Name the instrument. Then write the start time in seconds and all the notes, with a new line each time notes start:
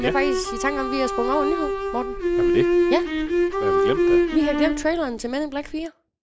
viola
0.00 F#4
0.44 G4
2.20 F4
3.05 D#4
3.29 F4
3.52 G4
3.95 F4
4.28 D#4
4.38 D4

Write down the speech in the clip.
ja. jeg faktisk i tanke om, at vi har sprunget over en nyhed, Morten. Er vi det? Ja, Hvad har vi glemt da? vi har glemt traileren til Men in Black 4.